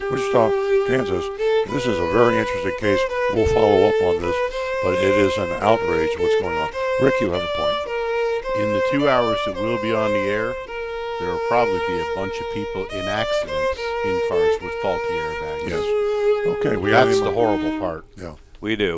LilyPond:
\new Staff \with { instrumentName = "violin" } { \time 4/4 \tempo 4 = 107 g'2~ g'8 a'8 b'4~ | b'4 c''8 b'8 a'4. b'8 | c''2 ais'4 a'8 ais'8 | c''4 d''4 ais'4 c''4 |
d''4 c''2 ais'4~ | ais'2. dis''8 d''8 | c''8 ais'4 a'8 ais'2 | gis'2 g'4 dis'4 | }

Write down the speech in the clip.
Wichita, Kansas. This is a very interesting case. We'll follow up on this, but it is an outrage what's going on. Rick, you have a point. In the two hours that we'll be on the air, there will probably be a bunch of people in accidents in cars with faulty airbags. Yes. Okay, we got That's him. the horrible part. Yeah. We do.